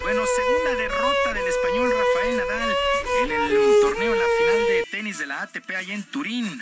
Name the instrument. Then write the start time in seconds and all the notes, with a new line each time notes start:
violin
0.00 B4
0.88 C#5
1.35 B4
2.58 C#5
3.05 B4
3.27 A#4
3.49 G#4
3.94 A#4